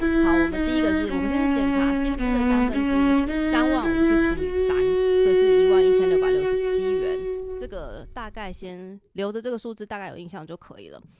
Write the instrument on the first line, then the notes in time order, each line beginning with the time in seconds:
viola
0.00 E4
0.52 D#4
1.09 C#4
2.18 B3
2.73 C#4
3.27 D#4
3.82 E4
4.36 F#4